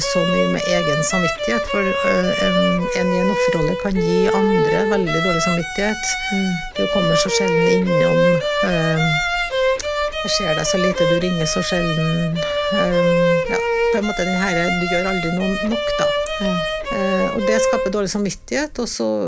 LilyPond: \new Staff \with { instrumentName = "violin" } { \time 4/4 \tempo 4 = 107 cis''4 d''4 e''8 d''8 cis''4 | d''4 b'2 a'4~ | a'4 e''4 fis''2 | d''4 ais'4 c''4 d''8 dis''8 |
f''4 c''8 d''8 dis''4 d''8 c''8 | dis''2 d''4 c''4 | ais'4 f''2~ f''8 dis''8 | d''4 dis''4 cis''4 c''4 | }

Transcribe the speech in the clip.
så mye med egen samvittighet. For eh, en, en i en offerrolle kan gi andre veldig dårlig samvittighet. Mm. Du kommer så sjelden innom. Um, jeg ser deg så lite, du ringer så sjelden. Um, ja, på en måte den her, Du gjør aldri noe nok, da. Ja. Og det skaper dårlig samvittighet, og så